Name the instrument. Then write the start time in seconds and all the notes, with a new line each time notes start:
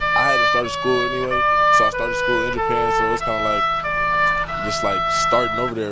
oboe
0.00 D5
0.63 C#5
1.29 D5
1.92 B4
2.56 A4
3.19 E5
3.83 D5
4.47 E5